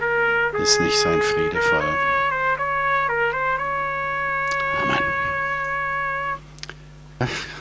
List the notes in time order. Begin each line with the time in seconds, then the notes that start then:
0.00 A#4
0.52 G#4
1.54 A#4
1.79 C#5
2.31 C5
2.57 C#5
3.08 A#4
3.32 C5
3.57 C#5